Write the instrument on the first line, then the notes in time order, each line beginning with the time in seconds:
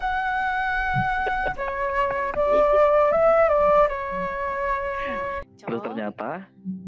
flute
0.00 F#5
1.56 C#5
2.34 D5
3.11 E5
3.49 D5
3.88 C#5